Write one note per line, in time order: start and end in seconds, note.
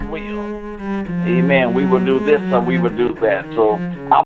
0.00 0.78 G#3
0.78 1.05 G3
1.07 1.60 F3
1.60 2.11 F#3
2.11 2.37 G#3
2.37 2.62 F#3
2.62 2.88 F3
2.89 3.16 D#3
3.19 3.41 C#3
3.41 3.67 D#3
3.70 3.94 F3
3.94 4.20 C#3